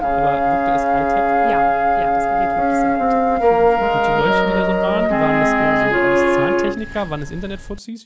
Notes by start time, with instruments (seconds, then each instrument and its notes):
0.00 bassoon C#3, clarinet C#4, oboe G#4, flute F5
2.56 bassoon C#4
2.98 bassoon C4
3.40 bassoon A#3, oboe A#4
3.79 bassoon G#3
4.24 bassoon F#3, flute D#5
5.07 bassoon G#3, clarinet C4, oboe G#4
5.90 bassoon C#3, clarinet F4, flute C#5